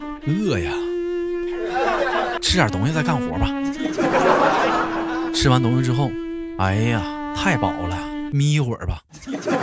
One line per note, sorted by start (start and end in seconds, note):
0.00 0.20 D4
0.22 0.43 D#4
0.43 2.48 F4
2.48 2.67 D#4
2.67 2.88 C#4
2.93 3.33 B3
3.33 3.74 C#4
3.74 3.95 D#4
3.96 4.15 E4
4.15 4.36 F#4
4.36 4.57 D#4
4.60 6.68 E4
6.68 8.32 D4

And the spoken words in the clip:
饿呀，吃点东西再干活吧。吃完东西之后，哎呀，太饱了，眯一会儿吧，